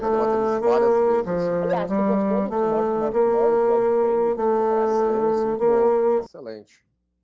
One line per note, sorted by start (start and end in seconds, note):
0.00 0.61 A3
0.61 1.23 A#3
1.25 1.88 F3
1.88 2.49 G3
2.49 3.11 A3
3.12 4.36 A#3
4.36 5.59 A3
5.59 6.21 A#3